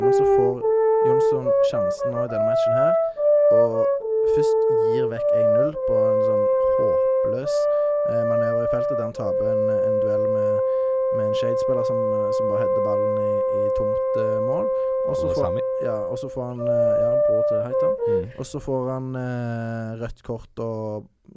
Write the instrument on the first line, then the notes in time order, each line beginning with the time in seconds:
horn
0.00 G4
0.60 A4
1.43 C#5
1.71 D5
1.97 C#5
2.13 D5
2.29 E5
3.16 D5
3.71 C#5
4.01 A4
5.15 D5
5.73 C5
7.42 D5
9.14 C5
16.58 D5
17.70 C5
17.98 A#4